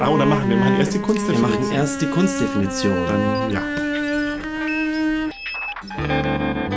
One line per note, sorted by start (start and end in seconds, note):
0.00 0.41 G#3
0.41 0.85 G3
0.89 1.78 G#3
1.78 2.63 C#4
2.63 3.51 C4
3.51 4.39 D4
4.41 5.29 D#4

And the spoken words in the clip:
Ah, oder machen wir machen erst die Kunstdefinition. Wir machen erst die Kunstdefinition. Dann ja.